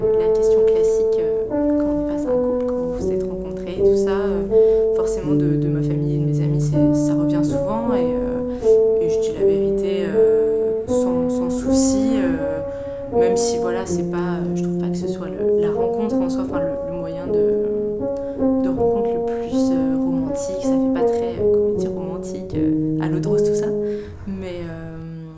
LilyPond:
\new Staff \with { instrumentName = "tuba" } { \time 4/4 \tempo 4 = 80 a2 d'4 b4 | fis4 g4 a4 d4~ | d4 d'4 cis'8 b4 a8~ | a8 g4 a4 b4 c'8~ |
c'8 cis'4 ais4 f4. | fis8 gis8 ais8 c'8 cis'4 gis4 | cis'8 c'8 ais4 c'4 cis'8 c'8 | ais8 gis8 fis4 dis4 gis4 | }